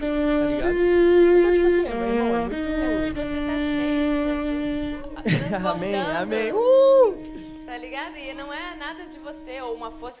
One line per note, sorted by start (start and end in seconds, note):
0.00 0.63 D4
0.63 1.87 F4
1.87 2.50 A#3
2.50 3.13 D#4
3.14 5.02 D4
5.02 10.07 D#4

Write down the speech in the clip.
Tá ligado? Então, tipo assim, meu irmão, é muito É porque você tá cheio de Jesus. Amém, amém. Uh! Tá ligado? E não é nada de você, ou uma força